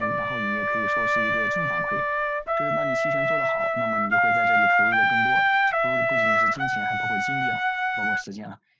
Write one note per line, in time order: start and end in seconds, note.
0.00 2.44 D5
2.47 4.11 E5
4.11 4.92 F5
4.92 5.72 G5
5.72 6.54 E5
6.58 8.23 F#5